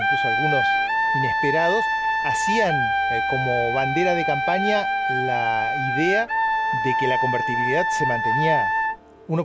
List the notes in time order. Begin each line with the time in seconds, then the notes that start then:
0.00 G5
0.88 A5
2.68 G5
6.27 A5